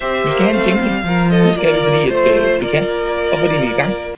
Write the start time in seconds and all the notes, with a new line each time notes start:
0.00 C4 G4 C5 E5
0.26 A#3
0.51 A3 C4 F5
0.80 G3
1.03 F3 F4 A#4
1.30 A4 D#5
1.55 A#3 A#4 D5
2.08 A3 C5
2.60 A#3 A#4 D5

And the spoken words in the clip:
Vi skal have en jingle. Det skal vi, fordi at, øh, vi kan, og fordi vi er i gang.